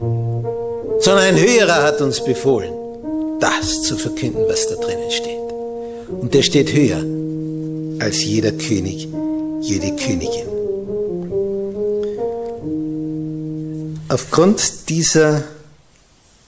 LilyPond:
\new Staff \with { instrumentName = "tuba" } { \time 4/4 \tempo 4 = 138 ais,4 ais4 a4 g4 | a4 ais2 dis'4~ | dis'2 a4 ais4~ | ais2 fis8 f8 dis4~ |
dis1~ | dis4 dis'4. d'8 c'8 ais8 | gis8 g8 gis8 f8 g4 gis4 | ais4 dis2. | }